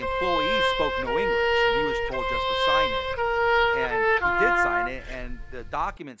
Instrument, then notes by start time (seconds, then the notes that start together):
oboe
0.00 C5
1.06 A#4
2.12 C5
3.17 A#4
3.89 A4
4.20 F4